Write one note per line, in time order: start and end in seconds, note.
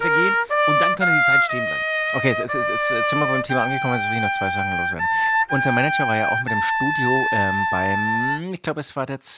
0.00 0.48 A#4
0.49 0.99 D5
1.00 1.48 F5
1.48 2.47 D#5
2.47 3.47 D5
3.48 4.97 G5
4.97 5.47 A5
5.48 6.46 G5
6.46 8.41 A5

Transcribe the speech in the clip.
vergehen und dann könnte die Zeit stehen bleiben. Okay, jetzt, jetzt, jetzt, jetzt sind wir beim Thema angekommen, jetzt will ich noch zwei Sachen loswerden. Unser Manager war ja auch mit dem Studio ähm, beim, ich glaube, es war der,